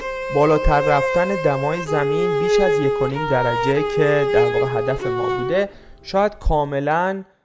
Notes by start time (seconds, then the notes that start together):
0.00 C5
1.86 G#4
3.14 A#4
3.74 G#4
5.01 F#4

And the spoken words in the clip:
بالاتر رفتن دمای زمین بیش از یکونیم درجه که در واقع هدف ما بوده شاید کاملا